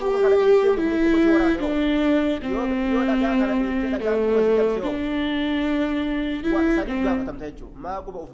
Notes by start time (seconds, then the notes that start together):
0.00 G4
0.77 E4
1.59 D4
2.41 C4
4.00 A3
4.83 D4
6.43 E4
6.87 C4